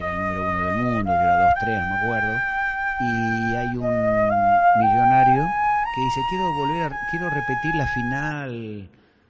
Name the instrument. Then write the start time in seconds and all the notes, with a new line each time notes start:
flute
0.00 D#5
1.05 F5
1.55 G5
3.80 D#5
4.30 F5
4.81 G5
5.33 G#5
5.84 A#5
6.89 G#5